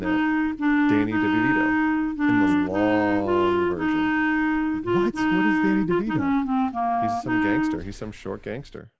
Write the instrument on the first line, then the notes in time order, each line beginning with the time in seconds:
clarinet
0.00 D#4
0.58 D4
1.08 D#4
2.15 D4
2.70 D#4
3.24 F4
3.75 D#4
4.83 F4
5.13 D#4
5.87 F4
6.07 D#4
6.17 C#4
6.44 C4
6.71 A#3
7.23 D#4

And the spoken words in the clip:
that? Danny DeVito in the long version. What? What is Danny DeVito? He's some gangster. He's some short gangster,